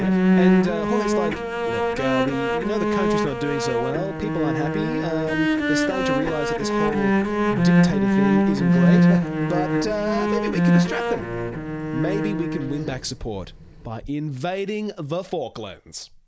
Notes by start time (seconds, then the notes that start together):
0.00 F#3
0.65 G#3
1.33 A#3
1.97 C4
2.28 A#3
2.62 G#3
3.28 A#3
3.96 D#3
5.27 D#4
5.58 D4
5.90 C4
6.28 A#3
6.60 G#3
6.93 G3
7.25 G#3
7.56 F3
7.90 G3
8.60 F3
9.21 D#3
9.87 G#3
10.54 F3
10.86 A#3
11.19 A#2
11.54 D#3